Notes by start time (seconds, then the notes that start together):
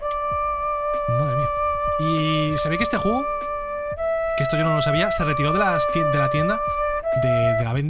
0.00 D5
3.96 E5
5.18 D5
7.02 E5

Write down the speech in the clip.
Madre mía. Y se que este juego, que esto yo no lo sabía, se retiró de, la tienda de,